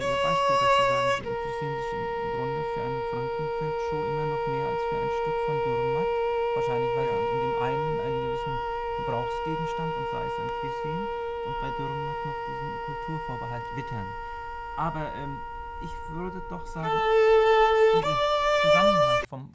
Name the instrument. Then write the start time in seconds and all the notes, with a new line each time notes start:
violin
0.00 C#5
1.24 A#4
16.83 A4
18.03 D5